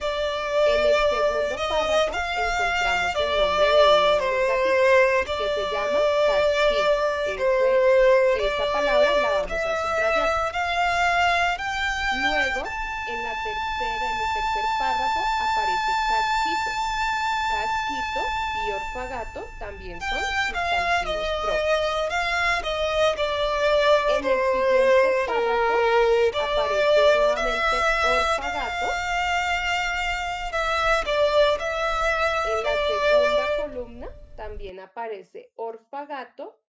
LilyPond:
\new Staff \with { instrumentName = "violin" } { \time 4/4 \tempo 4 = 57 d''4. dis''8 f''4 d''4 | c''4 d''2 c''4 | d''4 e''4 f''4 g''4 | a''1~ |
a''2. g''8 f''8 | dis''4 f''8 dis''8 d''4 c''4 | ais'4 d''4 e''4 f''4~ | f''4 e''8 d''8 e''4 d''4 | }